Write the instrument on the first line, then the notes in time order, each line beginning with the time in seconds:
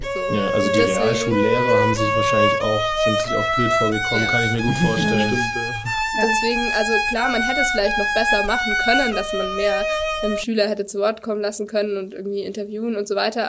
violin
0.02 C#5
1.30 B4
1.96 C#5
2.60 D#5
3.26 E5
3.91 F#5
4.58 G#5
5.85 A5
6.50 G#5
7.15 F#5
7.84 G#5
8.48 F#5
9.11 D#5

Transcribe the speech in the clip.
So. Ja, also die Deswegen, Realschullehrer haben sich wahrscheinlich auch, sind sich auch blöd vorgekommen, ja. kann ich mir gut vorstellen. Stimmt, ja. Deswegen, also klar, man hätte es vielleicht noch besser machen können, dass man mehr ähm, Schüler hätte zu Wort kommen lassen können und irgendwie interviewen und so weiter.